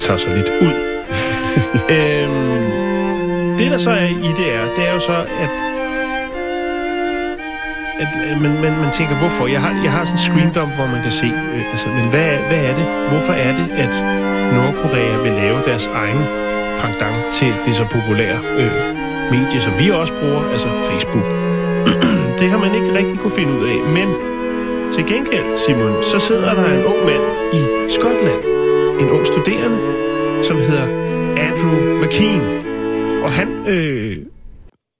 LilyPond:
<<
  \new Staff \with { instrumentName = "violin" } { \time 4/4 \tempo 4 = 57 f''4 g''4 a''2 | ais''4 a''8 g''8 f''4 g''4 | f''4 ais''4 g''4 gis''8 g''8 | f''4 g''8 f''8 dis''4 f''4~ |
f''4 g''8 f''8 g''4 dis''4 | cis''2 b'2 | cis''4 d''4 cis''8 b'8 a'8 b'8 | cis''4 b'2 a'4 | }
  \new Staff \with { instrumentName = "violin" } { \time 4/4 a'4 c''2. | d''4 c''4. ais'4.~ | ais'2. c''4~ | c''4 b'4 g'4 c''4 |
ais'4. gis'8 ais'4 b'4~ | b'4 ais'4 fis'4 e'4~ | e'4 a'4. gis'8 fis'8 gis'8 | a'2 gis'4 e'4 | }
  \new Staff \with { instrumentName = "viola" } { \time 4/4 f'4 e'4 f'2~ | f'4 dis'4 f'4 dis'4 | d'2 dis'2 | d'8 c'8 d'4 dis'2 |
d'4 dis'4 cis'4 b4 | gis'4 fis'4 dis'4 b4 | a4 fis'4 e'4 fis'4 | e'4. b8 e'8 d'8 cis'4 | }
  \new Staff \with { instrumentName = "cello" } { \time 4/4 d'4 c'8 ais8 a8 g8 f4 | ais4 c'4 d'4 dis'4 | ais8 gis8 g8 f8 dis4 gis4~ | gis4 g4 c'8 ais8 gis4 |
ais4 dis2 gis4 | f4 fis4 b,4 gis4 | a8 gis8 fis8 gis8 a4 d4 | cis8 d8 e2 a,4 | }
>>